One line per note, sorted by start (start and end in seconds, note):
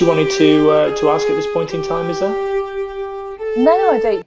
0.00 0.82 G4
0.83 1.67 G#4
1.70 3.37 G4
3.37 4.22 A4